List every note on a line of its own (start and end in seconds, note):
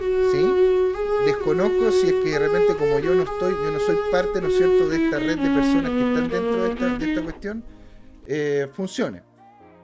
0.00 0.94 F#4
0.94 1.40 G#4
1.40 2.31 F#4
2.31 2.78 G#4
2.79 3.02 A4
3.02 3.25 F#4
3.26 4.42 G#4
4.42 4.89 F#4
4.92 5.15 E4
5.16 5.37 D#4
5.37 5.83 C#4
5.83 6.29 B3
6.30 6.77 A#3
6.78 7.00 B3
7.00 7.24 D#4